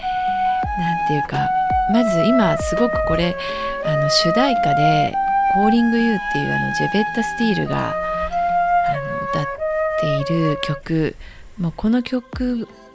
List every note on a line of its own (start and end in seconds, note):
0.00 0.63 F#5
0.63 1.27 G#5
1.31 1.93 F#5
1.93 2.56 E5
2.56 3.20 D#5
3.20 3.83 C#5
3.83 4.45 D#5
4.45 5.09 F5
5.11 5.74 G5
5.74 7.65 G#5
7.65 8.29 D#5
8.29 8.93 F5
8.93 9.57 C#5
9.57 10.18 D#5
10.18 10.82 C#5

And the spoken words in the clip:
なんていうかまず今すごくこれあの主題歌で「コーリング・ユー」っていうあのジェベッタ・スティールがあの歌っている曲。もうこの曲